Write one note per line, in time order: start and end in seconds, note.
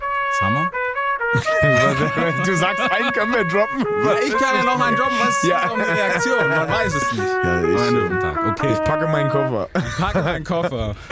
0.00 0.71 C#5
0.72 0.94 B4
0.94 1.18 C#5
1.19 1.43 A#4
1.44 1.91 D#5
1.91 3.82 C#5
3.83 4.31 G#4
4.33 4.77 C5
4.77 5.73 C#5
5.73 6.18 B4
6.18 6.66 A#4
6.68 6.90 B4
6.90 7.14 C#5
7.17 7.62 F#4
7.62 8.10 G#4
8.10 8.33 F#4
8.35 8.58 E4
8.59 9.54 D#4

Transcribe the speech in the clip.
Summer? du sagst, einen können wir droppen. Ja, ich kann ja noch einen droppen. Was ist Ja. ja. eine Reaktion? Man weiß es nicht. Ja, ich, Am Ende vom Tag. Okay. Ich packe meinen Koffer. pack meinen Koffer.